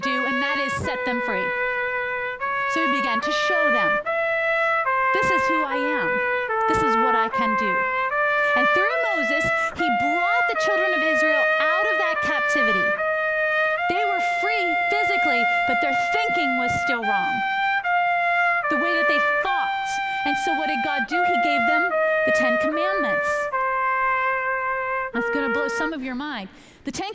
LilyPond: \new Staff \with { instrumentName = "trumpet" } { \time 4/4 \tempo 4 = 74 cis''4 b'2 cis''4 | d''4 e''4 c''4 b'4 | a'4 c''4 d''4 e''4 | f''4 dis''2 d''4 |
dis''4 f''2.~ | f''4 g''4 f''4 d''4 | g''2 f''4 dis''4 | d''4 c''2 ais'4 | }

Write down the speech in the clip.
do, and that is set them free. So He began to show them this is who I am, this is what I can do. And through Moses, He brought the children of Israel out of that captivity. They were free physically, but their thinking was still wrong the way that they thought. And so, what did God do? He gave them the Ten Commandments. That's going to blow some of your mind. The Ten